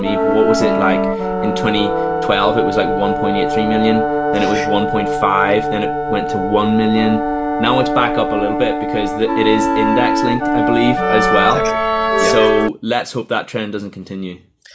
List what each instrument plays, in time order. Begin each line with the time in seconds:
0.00 bassoon A3, clarinet C#4, oboe A4, flute E5
0.58 bassoon G3
1.13 bassoon F#3, clarinet D4, flute F#5
1.73 bassoon E3
2.30 bassoon D3
6.93 bassoon D4
9.21 bassoon C#4, clarinet E4, flute A5
10.37 clarinet D4, bassoon D4, flute F#5
10.96 bassoon F#3, clarinet A4, oboe D5
11.53 bassoon A3, oboe C#5, flute E5
12.11 clarinet G4